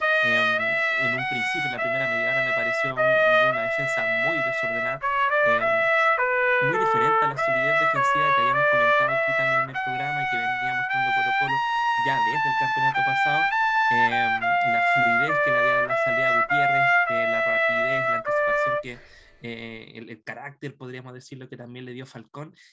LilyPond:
\new Staff \with { instrumentName = "trumpet" } { \time 4/4 \tempo 4 = 102 dis''4 e''4 fis''4 e''4~ | e''4 dis''4 e''2~ | e''8 cis''8 d''8 e''4 b'4 a'8~ | a'8 e''4 cis''4 d''4 e''8~ |
e''8 fis''2 g''4 ais''8~ | ais''4 a''4 g''4 a''4 | g''8 f''4. d''4 e''4 | f''4 e''2 d''4 | }